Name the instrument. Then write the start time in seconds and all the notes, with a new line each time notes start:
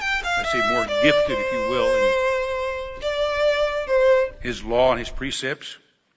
violin
0.00 G5
0.23 F5
0.44 E5
0.88 D5
1.28 C5
3.01 D5
3.87 C5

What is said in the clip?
I say, more gifted, if you will, in His law and His precepts.